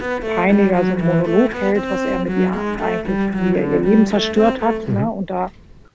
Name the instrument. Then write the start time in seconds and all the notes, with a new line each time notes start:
cello
0.00 B3
0.22 A3
0.51 G3
0.73 F#3
1.00 E3
1.25 A3
1.52 B3
1.75 C4
2.27 F#3
2.53 G#3
2.79 A3
3.07 G3
3.33 F#3
3.58 D3
3.84 G3
4.13 A3
4.36 C4
4.59 A3